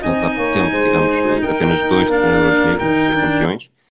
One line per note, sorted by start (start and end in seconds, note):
0.00 0.37 C4
0.00 2.08 D#4
0.00 0.34 D#5
0.00 1.40 G#5
0.35 0.71 A#3
0.35 0.69 C#5
0.71 1.40 G#3
0.71 1.41 C5
1.41 2.08 D#4
1.41 3.46 A#4
1.41 2.11 G5
2.08 2.77 A#3
2.08 2.78 D4
2.08 2.78 F5
2.78 3.46 D#3
2.78 3.14 D#4
2.78 3.46 G5
3.14 3.46 D4